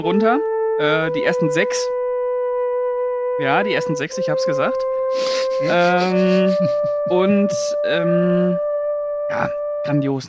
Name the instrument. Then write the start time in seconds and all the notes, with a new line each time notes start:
horn
0.00 A4
1.01 B4
4.09 C5
6.09 D5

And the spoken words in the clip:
runter. Äh, die ersten sechs. Ja, die ersten sechs, ich hab's gesagt. ähm, und ähm, ja, grandios